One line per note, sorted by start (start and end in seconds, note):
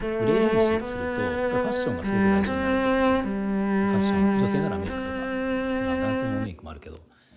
0.00 0.80 A3
0.80 2.02 B3
2.03 2.43 G3
2.47 3.24 C4
3.24 4.86 G3
4.88 6.46 C4